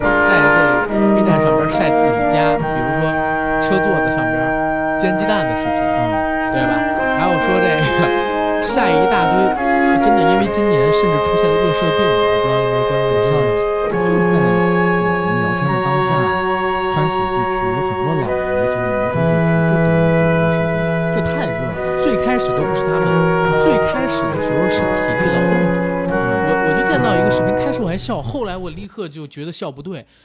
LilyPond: <<
  \new Staff \with { instrumentName = "flute" } { \time 4/4 \tempo 4 = 69 ais'4 dis''4 f''4 g''4~ | g''2~ g''8 f''8 g''4~ | g''4 gis''4 fis''4 f''4 | dis''1 |
gis''2 ais''2~ | ais''4 dis''4 e''2~ | e''4 dis''4 cis''4 dis''8 cis''8 | b'2 ais'4 b'4 | }
  \new Staff \with { instrumentName = "oboe" } { \time 4/4 f'4 ais'2.~ | ais'1 | c''2 ais'4 gis'8 ais'8 | c''1 |
cis''1~ | cis''4 b'2.~ | b'2 ais'2 | gis'2 fis'2 | }
  \new Staff \with { instrumentName = "horn" } { \time 4/4 d'4 dis'4. d'8 dis'4~ | dis'1~ | dis'4 f'8 dis'8 cis'8 dis'8 f'8 fis'8 | gis'1~ |
gis'2 fis'2~ | fis'2 gis'2~ | gis'4 fis'2~ fis'8 e'8 | dis'4 cis'2 dis'4 | }
  \new Staff \with { instrumentName = "double bass" } { \time 4/4 gis4 g8 dis8 ais4 dis4~ | dis2 dis'4. d'8 | c'8 ais8 gis4 ais8 c'8 cis'4 | gis1 |
f2 fis2~ | fis4 b4 e2~ | e4 b4 fis8 e8 dis4 | gis8 fis8 f4 fis4 b,4 | }
>>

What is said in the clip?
在这个 B 站上边晒自己家，比如说 车座子上边煎鸡蛋的视频，嗯，对吧？还有说这个晒一大堆，呃真的因为今年甚至出现了热射病嘛，我不知道你有没有关注这我知道。就在我们聊天的当下，川蜀地区有很多老人，尤其以农村地区，就得了这个热射病，就太热了。最开始都不是他们，最开始的时候是体力劳动者。嗯，我我就见到一个视频，开始我还笑，后来我立刻就觉得笑不对。